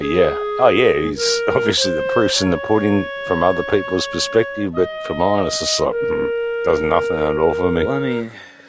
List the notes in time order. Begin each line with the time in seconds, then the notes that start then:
0.00 G#4
1.15 A#4
1.76 C5
2.34 C#5
4.72 D#5
5.88 A#4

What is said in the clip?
Yeah. Oh, yeah. He's obviously the proof's in the pudding from other people's perspective, but for mine, it's just like hmm, does nothing at all for me. Well, I mean,